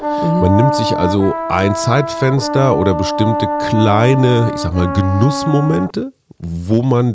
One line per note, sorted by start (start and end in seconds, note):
0.00 1.18 D4
1.19 2.37 E4
2.38 4.72 D4
4.72 5.89 C#4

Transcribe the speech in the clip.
nee. Mhm. Man nimmt sich also ein Zeitfenster oder bestimmte kleine, ich sag mal, Genussmomente, wo man